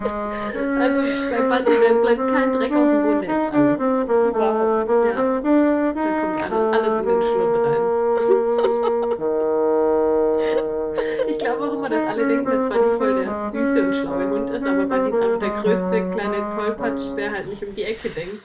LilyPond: \new Staff \with { instrumentName = "bassoon" } { \time 4/4 \tempo 4 = 111 gis4 cis'4. c'8 ais4 | c'4 d'4 dis'8 d'8 c'8 ais8 | a4 ais8 c'8 d'4 dis'4 | a4 ais2.~ |
ais4 dis2.~ | dis2 dis'8 cis'8 c'8 ais8 | c'8 gis8 cis'4 cis4 cis'8 c'8 | ais8 gis8 fis4 gis4 cis4 | }